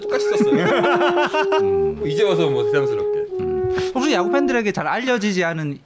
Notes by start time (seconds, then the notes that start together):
0.00 G#4
0.62 F4
1.28 G4
1.97 G#4
3.28 F#4
3.94 F4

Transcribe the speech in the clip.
똑같이 썼어요. 음. 뭐 이제 와서 뭐 새삼스럽게. 음. 혹시 야구 팬들에게 잘 알려지지 않은